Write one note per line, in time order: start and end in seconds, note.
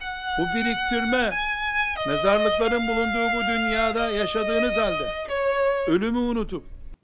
0.00 1.30 F#5
1.30 1.96 G#5
1.96 2.62 D#5
2.63 3.95 F5
3.96 5.28 D#5
5.28 5.94 C#5